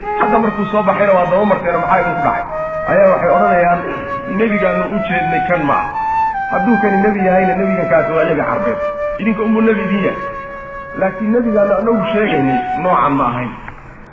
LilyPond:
\new Staff \with { instrumentName = "flute" } { \time 4/4 \tempo 4 = 147 gis'4 dis''2. | f''2 dis''2 | f''4 cis''2 dis''4 | e''8 fis''4 gis''4 a''4 g''8~ |
g''4. fis''4 e''4.~ | e''8 d''2 cis''4.~ | cis''1 | d''4 e''4 fis''2 | }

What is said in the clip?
hadda markuu soo baxayna waa daba marteena maxaa idinku dhacay? Ayaa waxay odhanayaan nebigaanu u jeednay kan ma ah hadduu kani nebi yahayna nebigan kaasi waa nebi carbeed. Idinka unbuu nebi idin yahay laakiin nebigaanu anagu sheegaynay noocan ma ahayn.